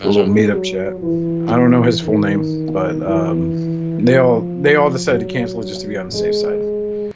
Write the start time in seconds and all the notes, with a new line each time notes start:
0.03 G#3
0.53 F#3
1.02 E3
2.02 D#3
3.06 E3
4.04 F3
5.10 F#3
6.12 G#3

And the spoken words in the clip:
a little meetup chat. I don't know his full name, but um, they all they all decided to cancel it just to be on the safe side.